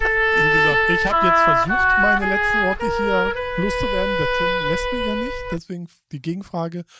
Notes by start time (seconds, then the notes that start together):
0.00 A4
1.10 E4
1.68 F#4
2.20 G#4
2.79 A#4
3.34 B4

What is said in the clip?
Wie gesagt, ich habe jetzt versucht, meine letzten Worte hier loszuwerden. Der Tim lässt mich ja nicht. Deswegen die Gegenfrage: